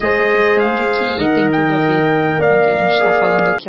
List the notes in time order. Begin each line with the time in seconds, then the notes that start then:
0.00 G#3 G#4 C5 D#5
0.59 F5
1.17 D#3 A#4 D#5 F#5
1.52 G5
2.38 A#3 D5 F5
2.99 G#4